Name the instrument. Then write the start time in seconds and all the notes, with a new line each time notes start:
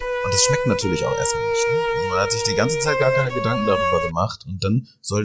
violin
0.00 B4
0.80 A#4
2.85 C5
3.29 C#5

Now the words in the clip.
und das schmeckt natürlich auch erstmal nicht. Ne? Also man hat sich die ganze Zeit gar keine Gedanken darüber gemacht und dann soll